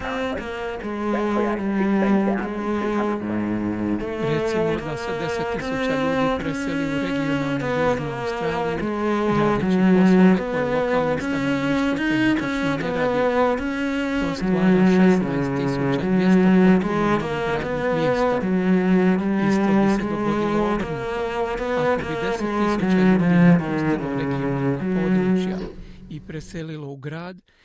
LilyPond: \new Staff \with { instrumentName = "cello" } { \time 4/4 \tempo 4 = 75 c'8 ais8 gis4 g4 gis4 | gis,4 a4 ais4 c'4 | cis'4. b8 ais4 gis4 | fis4 b4 cis'4 dis'8 cis'8 |
b4 cis'4 fis4 cis4 | fis4 gis8 ais8 b4 fis4 | g4 gis4 ais4 b8 ais8 | gis8 fis8 f8 dis8 cis4 fis4 | }